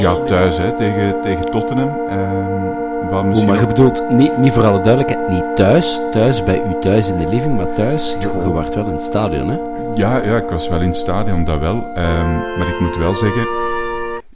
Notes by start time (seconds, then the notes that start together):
0.00 A#3 D4 A#4 F5
12.02 A3 F4 C5
12.58 A#5
13.10 A#3 D5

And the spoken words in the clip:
Ja, thuis, hè, tegen, tegen Tottenham. Ehm, wat misschien oh, maar je bedoelt, niet, niet voor alle duidelijkheid, niet thuis, thuis bij u thuis in de living, maar thuis, je, je waart wel in het stadion, hè? Ja, ja, ik was wel in het stadion, dat wel. Ehm, maar ik moet wel zeggen,